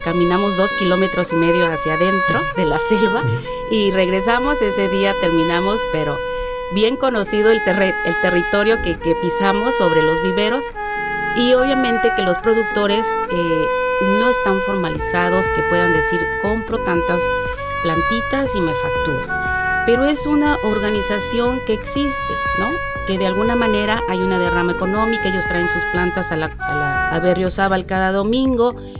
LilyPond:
\new Staff \with { instrumentName = "oboe" } { \time 4/4 \tempo 4 = 70 cis''4. b'8 cis''4 ais'4 | b'1~ | b'8 gis'2 ais'4.~ | ais'8 gis'4 fis'4 gis'8 a'8 b'8~ |
b'4. a'2 b'8~ | b'8 cis''4 b'4 fis'4 b'8~ | b'4. cis''4. b'4 | ais'4 gis'2 fis'4 | }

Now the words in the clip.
caminamos dos kilómetros y medio hacia adentro de la selva y regresamos ese día, terminamos, pero bien conocido el, el territorio que, pisamos sobre los viveros. Y obviamente que los productores eh, no están formalizados que puedan decir compro tantas plantitas y me facturas pero es una organización que existe, ¿no? Que de alguna manera hay una derrama económica, ellos traen sus plantas a la, a la a cada domingo,